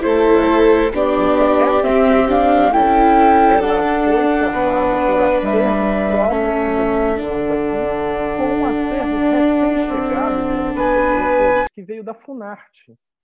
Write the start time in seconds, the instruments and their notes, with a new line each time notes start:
0.00 bassoon A3, viola E4, violin A4, flute C5
0.92 bassoon B3, viola D4, violin G4, flute D5
1.81 bassoon C4, viola C4, flute E5
2.28 viola D4, flute F5
2.72 bassoon C#4, viola E4, violin A4, flute G5
3.59 bassoon D4, viola D4, flute F#5
4.52 bassoon B3, violin B4
5.42 bassoon G3, flute E5
6.29 bassoon A3, viola C#4, violin A4
7.16 bassoon D3, viola D4, flute F#5
8.96 bassoon D4
9.88 bassoon C4
10.74 bassoon B3, violin B4, flute G#5